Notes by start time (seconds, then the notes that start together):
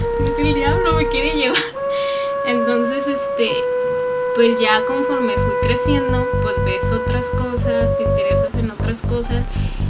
0.00 A#4
1.73 C#5
3.47 B4
7.61 C#5